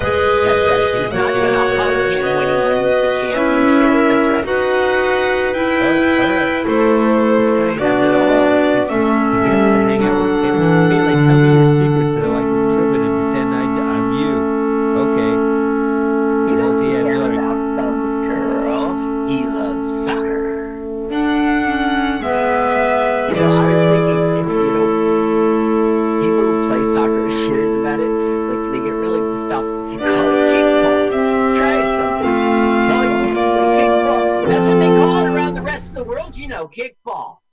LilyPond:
<<
  \new Staff \with { instrumentName = "violin" } { \time 4/4 \tempo 4 = 54 dis''4 fis''4 dis''4 e''4 | fis''4 g''4 c''4 d''4 | e''4 fis''2 e''4~ | e''1~ |
e''2. fis''4 | e''4 d''4 cis''2~ | cis''2. d''4 | e''4 f''4 d''4 a'4 | }
  \new Staff \with { instrumentName = "clarinet" } { \time 4/4 b'4 cis''4. b'4 ais'8 | b'2 a'4 fis'4 | a'1~ | a'1~ |
a'1 | b'4 gis'4 a'2~ | a'2. g'4~ | g'4 f'2. | }
  \new Staff \with { instrumentName = "clarinet" } { \time 4/4 gis'4 fis'2 e'4 | fis'4 e'2 d'4 | cis'4 d'2 cis'4~ | cis'1~ |
cis'2. d'8 cis'8 | b4 e'2.~ | e'2. d'4 | c'2 ais4 c'4 | }
  \new Staff \with { instrumentName = "double bass" } { \time 4/4 gis4 ais4 b4 cis'4 | dis'4 e'4 a4 b4 | a8 g8 fis8 e8 d4 a4~ | a1~ |
a2. d'4 | gis4 e4 a2~ | a2. b4 | c'4 a4 ais4 f4 | }
>>